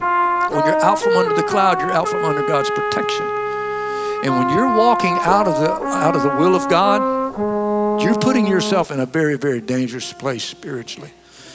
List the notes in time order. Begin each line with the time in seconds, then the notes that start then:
0.00 F4
0.52 D#4
1.01 A#4
1.25 G#4
1.50 F#4
2.03 G#4
4.27 F4
5.29 D#4
5.82 C#4
6.81 C4
7.36 G#3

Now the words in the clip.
When you're out from under the cloud, you're out from under God's protection. And when you're walking out of the, out of the will of God, you're putting yourself in a very, very dangerous place spiritually.